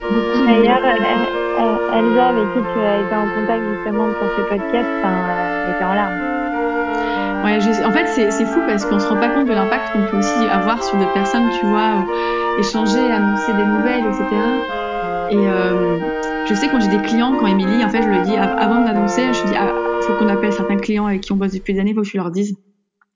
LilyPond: <<
  \new Staff \with { instrumentName = "flute" } { \time 4/4 \tempo 4 = 92 d''4 c''4 d''4 c''4~ | c''2 d''4 e''4 | f''2.~ f''16 g''16 f''8~ | f''8 e''4 d''4 e''4 f''8~ |
f''8 g''4 a''4 ais''4 g''8~ | g''2~ g''8 f''4 d''8~ | d''8 g''2 ais''8 gis''8 g''8 | f''4. dis''8 d''2 | }
  \new Staff \with { instrumentName = "oboe" } { \time 4/4 ais'4 c''4. ais'4. | a'2 ais'4 a'4~ | a'2 ais'4. a'8~ | a'4 g'8 f'8 g'8 cis''4 d''8~ |
d''8 c''2 d''4 ais'8~ | ais'4. c''2 ais'8~ | ais'2. gis'8 ais'8 | c''8 ais'8 a'4 ais'2 | }
  \new Staff \with { instrumentName = "clarinet" } { \time 4/4 f'1~ | f'2. e'4 | d'1~ | d'8 cis'4 d'4 a'4.~ |
a'8 g'4 f'2 dis'8~ | dis'2~ dis'8 gis'4 f'8~ | f'8 dis'2 f'8 dis'8 d'8 | c'4 f'2. | }
  \new Staff \with { instrumentName = "bassoon" } { \time 4/4 ais4 a4 ais4 f4~ | f2 ais4 cis'4 | d'4. c'8 ais8 a8 g8 a8~ | a4. ais4 a4 d'8~ |
d'8 e'4 f'4 ais4 dis8~ | dis8 dis'8 d'8 c'8 ais8 gis8 f8 ais8~ | ais8 dis4 dis'4 d'8 c'8 ais8 | a4 f4 ais2 | }
>>